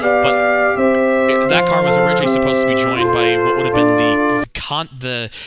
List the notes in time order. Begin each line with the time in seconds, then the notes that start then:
0.00 B3 G4 D5 F5
0.76 C4 C5 E5
1.49 F3 F4 F5
1.85 A4
2.22 C4 G4 E5
2.95 F4 A4 C5
3.73 D4 D5